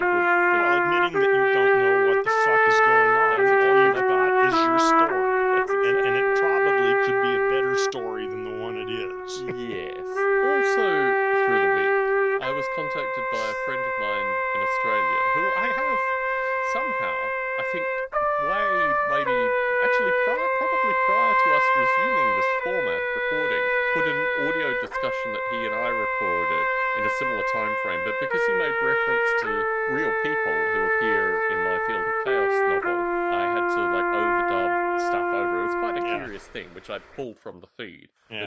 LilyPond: \new Staff \with { instrumentName = "trumpet" } { \time 4/4 \tempo 4 = 53 f'4 g'4 a'4 g'8 fis'8 | e'8 fis'8 g'2 fis'4~ | fis'4 g'2 c''4~ | c''1 |
d''4 b'4 c''2 | b'2 c''2~ | c''4 ais'4 a'2~ | a'8 g'8 f'2. | }